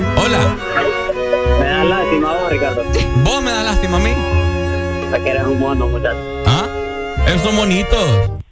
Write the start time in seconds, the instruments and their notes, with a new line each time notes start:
0.00 cello G#3, viola B3, violin B4 E5
0.56 cello A#3, viola F#4, violin C#5 F#5
1.11 cello B3, violin B4 D#5
1.66 cello F#3, violin A#4 C#5
1.94 cello G#3, violin B4
2.23 cello A#3, violin C#5 F#5
2.50 cello B3
2.76 cello C#4, viola F4, violin G#5
6.08 viola G#4, violin F5
7.16 cello A3, viola C5, violin D#5
7.72 cello A#3, viola A#4, violin D5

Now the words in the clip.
Hola. Me da lástima vos, Ricardo. Vos me das lástima a mí. Ya que eres un mono, muchacho. ¿Ah? Esos son bonitos.